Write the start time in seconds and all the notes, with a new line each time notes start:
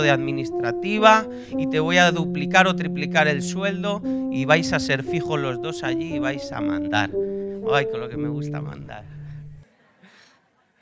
0.00 E4
0.51 F4
0.96 B3
1.51 C4
2.01 F3
4.02 C4
5.06 F4
5.83 E4
6.10 D4
6.33 C#4
6.56 D4
7.11 G3
7.62 A3
8.13 D3